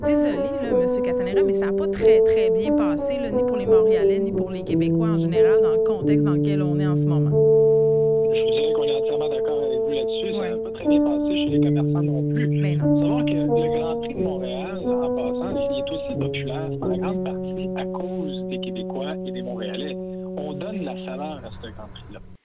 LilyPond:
\new Staff \with { instrumentName = "tuba" } { \time 4/4 \tempo 4 = 90 d'8 cis'8 b4 g4 a4 | d'8 cis'8 b8 a8 g8 fis8 e4 | a4 d2 a4~ | a1~ |
a16 d'4 d2 d'8.~ | d'16 ais4 fis4 b4 cis'8.~ | cis'16 cis4 fis2~ fis8.~ | fis1 | }